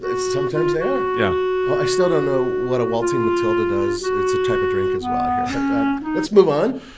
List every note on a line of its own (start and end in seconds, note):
0.00 0.50 F#4
0.51 0.76 F4
0.77 2.99 F#4
2.99 3.99 F4
4.00 5.00 F#4
5.00 5.49 B3
5.49 5.99 C#4
6.01 6.26 D#4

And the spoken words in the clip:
sometimes they are. Yeah. Oh, I still don't know what a waltzing Matilda does. It's a type of drink as well, I hear. But uh, let's move on.